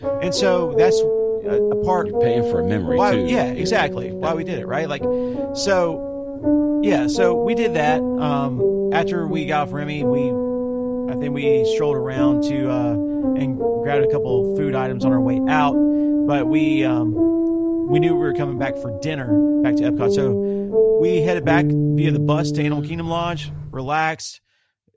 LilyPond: \new Staff \with { instrumentName = "tuba" } { \time 4/4 \tempo 4 = 84 cis'8 b8 a4 gis4 ais4 | b4 fis2 b8 cis'8~ | cis'4 d'4 ais4 b4 | g4 fis4 b2 |
a4 d'4. c'8 ais8 a8 | g4 c'4 d'4 dis'4 | e'4 f'4 cis'4 d'4 | g4 a4 d2 | }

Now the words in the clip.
and so that's a, a part You're paying for a memory why, too. yeah exactly why we did it right like so yeah so we did that um after we got off remy we i think we strolled around to uh and grabbed a couple food items on our way out but we um we knew we were coming back for dinner back to epcot. So we headed back via the bus to animal kingdom lodge relaxed.